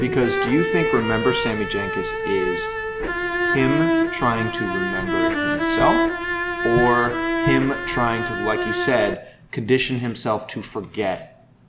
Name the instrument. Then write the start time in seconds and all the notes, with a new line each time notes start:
cello
0.00 F#4
0.23 G4
0.49 A4
1.00 A#4
1.50 A4
3.07 F4
3.58 E4
4.06 F4
5.07 E4
5.33 D4
5.58 E4
6.08 F4
7.11 E4
7.64 F4